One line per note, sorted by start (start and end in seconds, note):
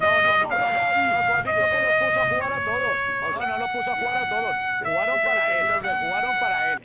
0.00 0.48 D#5
0.50 1.45 F5
1.45 2.40 D#5
2.40 3.37 C#5
3.39 4.84 F#5
4.84 5.81 E5
5.83 6.78 F#5